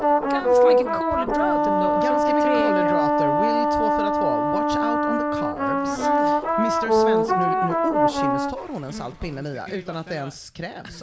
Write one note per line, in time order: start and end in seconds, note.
0.00 0.21 D4
0.22 0.42 C#4
0.42 0.85 B3
0.85 1.27 E4
1.30 5.56 D4
5.56 5.99 C#4
5.99 6.42 D4
6.44 6.86 E4
6.86 7.28 A3
7.28 7.70 F#4
7.70 7.92 E4
7.92 8.12 D4
8.12 8.55 C#4